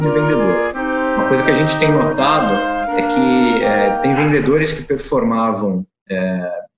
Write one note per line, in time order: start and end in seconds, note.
0.00 0.72 A#3
0.00 0.74 F4
0.00 0.36 A#4
0.00 0.73 D5
0.38 0.73 G#4
0.72 1.78 C4
0.72 2.86 D#4
0.72 2.16 G4
0.72 1.42 C5
1.42 2.14 D#5
1.78 2.14 A#3
2.16 2.88 G#3
2.16 2.87 C5
2.16 3.59 F5
2.86 3.60 A#3
2.86 3.57 D4
2.86 4.30 A#4
3.59 4.31 D#3
3.59 4.31 A#3
3.59 4.30 G5